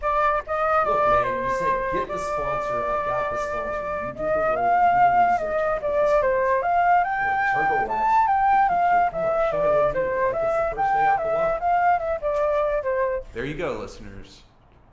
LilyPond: \new Staff \with { instrumentName = "flute" } { \time 4/4 \tempo 4 = 145 d''4 dis''4 d''4 c''4~ | c''4 d''2.~ | d''2 dis''4 f''4~ | f''4 dis''4 d''4 c''4 |
f''4 g''2 a''4 | g''4 f''4 e''4 d''4 | c''4 e''4 g''4 e''4 | f''4 e''8 d''4. c''4 | }